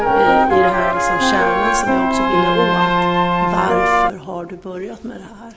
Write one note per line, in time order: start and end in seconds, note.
0.00 0.25 C#4
0.00 0.45 A#4
0.00 0.50 G5
0.08 0.26 A#3
0.25 0.48 C4
0.25 0.47 D#4
0.49 1.18 C#4
0.49 1.86 F4
0.49 0.71 G#4
0.49 0.73 F5
0.71 0.94 G4
0.71 0.93 E5
0.93 1.39 G#4
0.93 1.16 F5
1.18 1.38 C4
1.18 2.10 G5
1.38 1.83 A#3
1.38 1.85 C#5
1.86 2.31 C4
1.86 2.31 E4
1.86 3.68 C5
2.10 2.55 G#5
2.31 3.66 F3
2.31 4.10 F4
2.56 3.67 A5
3.66 4.10 A#3
3.66 4.10 D5
3.66 4.10 F5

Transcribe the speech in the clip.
Eh, I det här liksom kärnan som jag också ville åt. Varför har du börjat med det här?